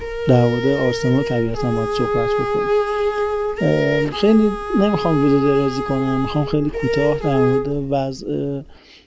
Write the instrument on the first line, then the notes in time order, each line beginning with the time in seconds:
viola
0.00 A#4
1.54 G#4
3.57 A#4
4.11 G#4
6.73 A#4
7.20 G#4